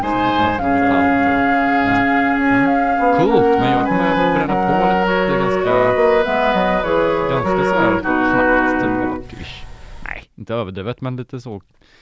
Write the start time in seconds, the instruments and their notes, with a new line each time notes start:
0.00 bassoon G#3, clarinet D#4, oboe C5, flute G#5
0.58 bassoon C#3, clarinet C#4, oboe G#4, flute F5
2.36 bassoon C#4, flute G#5
2.65 flute F5
2.98 bassoon B3
3.26 bassoon A#3, oboe A#4, flute F#5
3.58 bassoon G#3
3.84 bassoon F#3, oboe B4, flute G#5
4.14 bassoon F3
4.46 bassoon F#3, oboe A#4, flute F#5
5.04 clarinet F#4, flute C#5
5.64 bassoon B3, oboe B4, flute D#5
5.95 bassoon A#3
6.22 bassoon G#3, clarinet B3, flute E5
6.53 bassoon F#3, flute D#5
6.82 bassoon E3, clarinet G#4, flute C#5
7.43 bassoon F#3, clarinet F#4, oboe A#4
7.73 clarinet E4
8.01 bassoon B2, clarinet D#4, oboe F#4, flute B4